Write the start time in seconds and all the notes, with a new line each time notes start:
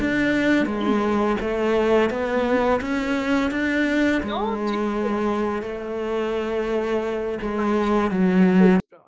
0.00 D4
0.65 G#3
1.40 A3
2.10 B3
2.81 C#4
3.51 D4
4.22 G#3
5.62 A3
7.41 G#3
8.11 F#3